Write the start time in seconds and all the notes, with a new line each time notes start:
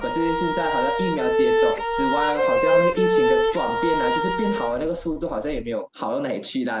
0.00 A#4
1.17 A4
1.78 A#4
2.35 C5
2.95 A4
3.55 A#4